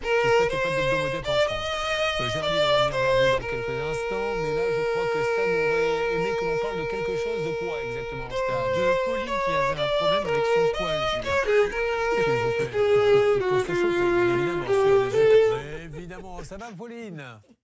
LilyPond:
\new Staff \with { instrumentName = "violin" } { \time 4/4 \tempo 4 = 123 ais'4 c''4. d''8 dis''4~ | dis''4 d''4 c''4 ais'4~ | ais'1~ | ais'1~ |
ais'4 c''2 cis''4 | d''4 ais'4 dis''4 cis''8 gis'8 | ais'2 gis'4. fis'8 | f'2 g'4 a'4 | }